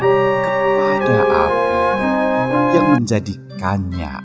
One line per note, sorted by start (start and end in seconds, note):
0.00 1.00 G3
0.00 1.48 G4
0.00 0.99 C#5
0.00 1.00 A#5
0.99 1.49 G#3
0.99 2.98 C5
0.99 2.98 G#5
1.48 1.99 A#3
1.48 1.97 F4
1.98 2.50 C4
1.98 2.48 D#4
2.50 2.98 D4
2.50 2.98 F4